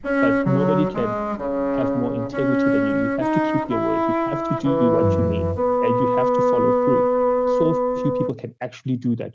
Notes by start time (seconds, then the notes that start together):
0.04 C#4
0.44 F#3
0.94 G#3
1.37 C#3
2.31 C#4
3.20 D#4
3.69 E4
4.63 E3
5.54 B3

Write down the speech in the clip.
but nobody can have more integrity than you. You have to keep your word. You have to do what mm. you mean, mm. and you have to follow through. So few people can actually do that.